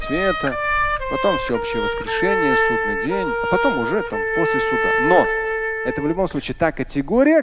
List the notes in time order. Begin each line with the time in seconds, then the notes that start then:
0.00 D#5
0.50 D5
0.99 C5
1.53 A#4
2.05 A4
3.09 A#4
4.11 A4